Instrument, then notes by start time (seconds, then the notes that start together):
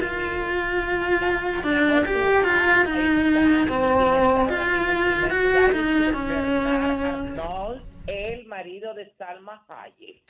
cello
0.00 F4
1.63 D4
2.05 G4
2.44 F4
2.85 D#4
3.68 C4
4.49 F4
5.30 F#4
5.72 D#4
6.13 C#4